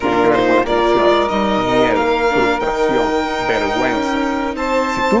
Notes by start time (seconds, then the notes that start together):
0.00 A#2 D4 F4 A#4
0.30 D#4 C5
0.64 A#3 F4 A#4 D5
0.97 G#3
1.28 G3 D#4 D#5
1.65 D#3
1.93 A#3 F5
2.29 D4
2.59 D#3 D#4 G5
3.24 D#4
3.90 C#4
4.54 C4 C5 A5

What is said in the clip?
tiene que ver con las emociones, miedo, frustración, vergüenza. Si tú